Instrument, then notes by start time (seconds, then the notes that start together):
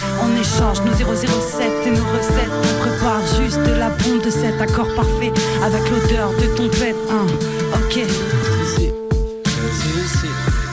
bassoon
0.00 G3
0.49 A3
0.73 G3
1.01 F3
1.25 E3
1.50 D3
2.01 A3
2.47 D3
2.98 A3
3.50 D4
3.97 A3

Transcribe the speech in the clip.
On échange nos 007 et nos recettes. On prépare juste de la bombe de cet accord parfait avec l'odeur de ton pet. Hein, ok. Ici, ici.